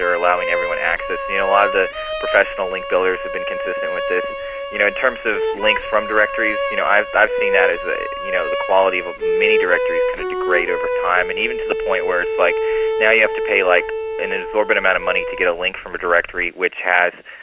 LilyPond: \new Staff \with { instrumentName = "violin" } { \time 4/4 \tempo 4 = 124 c''2 cis''2 | dis''4 cis''2.~ | cis''2. a'8 b'8 | cis''2. b'4 |
cis''2. a'4 | b'4 fis'4 b'4 a'4~ | a'1~ | a'2. b'4 | }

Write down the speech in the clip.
or allowing everyone access. You know, a lot of the professional link builders have been consistent with this. You know, in terms of links from directories, you know, I've I've seen that as a you know the quality of many directories kind of degrade over time, and even to the point where it's like now you have to pay like an exorbitant amount of money to get a link from a directory which has